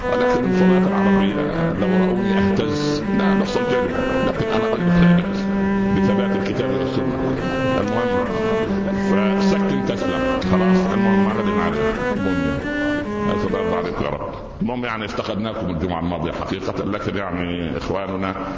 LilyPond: \new Staff \with { instrumentName = "cello" } { \time 4/4 \tempo 4 = 138 b4 fis4 g4 d8 e8 | fis4 g4 d4 g4 | b4 c'4 a4 f4 | g2. c4~ |
c4 c'4 b4 a4 | g2. c'4 | fis4 g4 gis4 a8 b8 | cis'4 d'4 gis4 a4 | }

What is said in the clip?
ولكن الفضائيات العربية لو رأوني أهتز لا لصجدوا لكن أنا رجل ثابت بثبات الكتاب والسنة. المهم فسكن تسلم. خلاص المهم ما غدنا عليه. المهم يعني. الله يرضى عليكم يا رب. المهم يعني افتقدناكم الجمعة الماضية حقيقة لكن يعني إخواننا